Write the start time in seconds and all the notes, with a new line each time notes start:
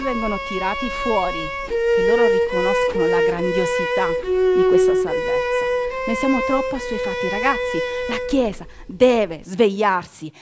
0.00 C#5
1.70 A#4
2.49 B4
2.93 A#4
3.37 B4
4.23 F#4
5.07 B4
5.90 C5
6.75 B4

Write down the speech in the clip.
vengono tirati fuori, che loro riconoscono la grandiosità di questa salvezza. Noi siamo troppo assuefatti, ragazzi. La Chiesa deve svegliarsi